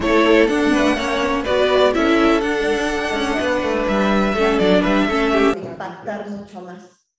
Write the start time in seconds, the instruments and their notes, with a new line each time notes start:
0.00 cello A3, viola E4, violin A4 C#5
0.47 cello D4, viola D4, violin F#5
0.72 violin B4
0.96 cello A#3, viola C#4, violin C#5
1.42 cello B3, viola F#4, violin B4 D5
1.93 cello C#4, viola E4, violin A4 E5
2.41 cello D4, viola D4, violin F#5
3.13 cello C#4
3.39 cello B3, violin B4
3.62 cello A3
3.88 cello G3, violin E5
4.33 cello A3, viola C#4, violin A4
4.58 cello F#3, viola D4, violin D5
4.80 cello G3, violin B4 E5
5.08 cello A3, viola C#4, violin A4
5.32 violin G4